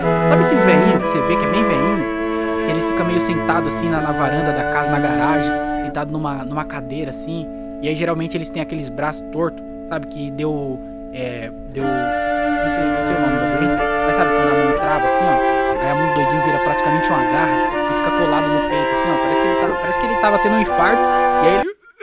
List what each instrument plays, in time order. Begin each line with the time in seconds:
0.00 cello E3 B3, saxophone G#4, flute E5
0.51 cello F#3, saxophone A4
0.98 cello G#3 E4, saxophone B4, flute D5
1.95 cello A3, saxophone A4, flute C#5
2.97 cello A2
3.94 cello D3 D4, flute F#5
5.89 cello A3 C#4, flute E5
11.79 cello D4, flute F5
12.78 cello D3
13.77 cello D4 A4, saxophone D5
14.77 cello E4 G4, flute G5
15.01 saxophone C5
15.74 cello F4, flute A5
16.70 cello D#4
17.70 cello D4, saxophone D5, flute A#5
18.69 cello E4 G4, saxophone C5
19.65 cello F4, flute A5
20.65 cello B3, saxophone D5, flute G5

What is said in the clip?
Sabe esses veinhos que você vê que é bem veinho? Que eles ficam meio sentados assim na, na, varanda da casa, na garagem, sentado numa, numa cadeira assim. E aí geralmente eles têm aqueles braços tortos, sabe? Que deu. É, deu. Eu não, sei, eu não sei o nome da doença, mas sabe quando a mão trava assim, ó? Aí a mão do doidinho vira praticamente uma garra e fica colado no peito, assim, ó. Parece que ele tá. Parece que ele tava tendo um infarto. E aí ele